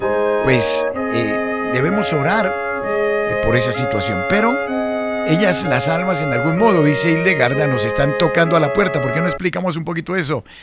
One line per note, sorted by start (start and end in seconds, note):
0.00 0.45 G#3
0.00 0.94 D#4
0.00 0.48 C5
0.00 0.92 G#5
0.46 0.93 A#3
0.46 0.94 C#5
0.93 1.87 C4
0.93 6.56 G#4
0.93 2.33 D#5
0.93 1.88 D#5
1.87 2.81 C#4
1.87 2.82 F5
2.33 3.27 C#5
2.82 3.75 G#3
2.82 3.73 D#5
3.28 3.75 C5
3.73 4.67 C#4
3.73 4.67 F5
3.79 4.68 C#5
4.67 5.61 C4
4.67 5.62 D#5
4.67 5.61 F#5
5.61 6.55 C#4
5.61 7.50 C#5
5.61 6.56 F5
6.56 7.50 F#3
6.56 7.50 A#4
6.56 8.44 D#5
7.50 8.44 G#3
7.50 9.38 G#4
7.50 8.44 C5
8.44 9.38 C#4
8.44 9.38 C#5
8.44 9.38 E5